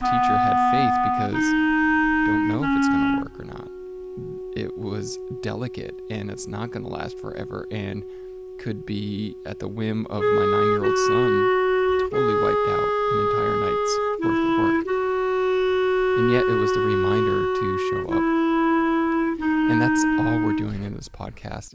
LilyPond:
\new Staff \with { instrumentName = "clarinet" } { \time 4/4 \tempo 4 = 93 b2 dis'2 | cis'4 fis'2.~ | fis'1~ | fis'2.~ fis'8. gis'16~ |
gis'8. fis'2 gis'4~ gis'16~ | gis'2 e'4 fis'4~ | fis'1 | e'2 dis'2 | }